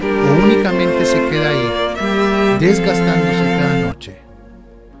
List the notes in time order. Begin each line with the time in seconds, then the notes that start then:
0.00 G3 D4 G4 A#4
0.65 A3 C4 F4 C5
1.32 A#3 D5
1.94 G3 E5
2.01 G4
2.60 F3 C4 A4 F5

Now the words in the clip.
o únicamente se queda ahí, desgastándose cada noche.